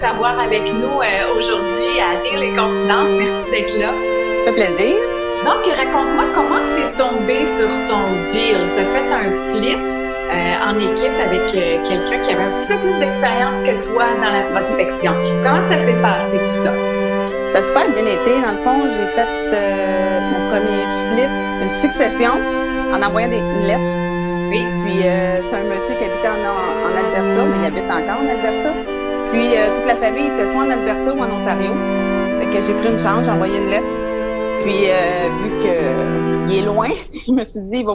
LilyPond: <<
  \new Staff \with { instrumentName = "violin" } { \time 4/4 \tempo 4 = 52 dis''4 d''4 dis''4 c''4 | d''4 e''4 f''2 | e''4. f''8 g''2 | e''4 d''2 e''4 |
fis''4 g''2. | a''2 d''4 e''4 | f''4 d''4 e''4 d''4~ | d''4 c''4. b'16 a'16 g'4 | }
  \new Staff \with { instrumentName = "violin" } { \time 4/4 ais'2. c''4~ | c''8 ais'16 a'16 g'4 a'4 g'4~ | g'4 a'4 g'4 b'4 | c''2 b'4 c''8 b'8 |
a'4 b'2 c''4~ | c''2 ais'2 | a'4 g'2~ g'8 f'8 | e'2 fis'4 e'4 | }
  \new Staff \with { instrumentName = "viola" } { \time 4/4 g'4 f'4 g'4 f'4~ | f'4 e'8 d'8 c'4 d'4 | c'2 d'4 g'4~ | g'4 a'4 g'2 |
d'2. e'4 | f'2. g'4 | c'4 d'4 c'4 b4~ | b4. a4 b16 c'16 b4 | }
  \new Staff \with { instrumentName = "cello" } { \time 4/4 dis4 ais4 g4 a4 | ais4 c'8 ais8 a4 b4 | c'4 a4 b4 g4 | c'4 f4 g4 c'4 |
d'4 g2 c'4 | f2 ais4 a8 g8 | a4 b4 c'4 g4 | gis8 e8 a4 dis4 e4 | }
>>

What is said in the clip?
t'avoir avec nous euh, aujourd'hui à dire les confidences. Merci d'être là. Ça fait plaisir. Donc, raconte-moi comment tu es tombée sur ton deal. Tu as fait un flip en équipe avec quelqu'un qui avait un petit peu plus d'expérience que toi dans la prospection. Comment ça s'est passé tout ça? Ça a super bien été. Dans le fond, j'ai fait euh, mon premier flip, une succession, en envoyant des, une lettre. Oui. Puis, euh, c'est un monsieur qui habitait en, en, Alberta, mais il habite encore en Alberta. Puis, euh, toute la famille était soit en Alberta ou en Ontario. Fait que j'ai pris une chance, j'ai envoyé une lettre. Puis, vu qu'il est loin, je me suis dit, il va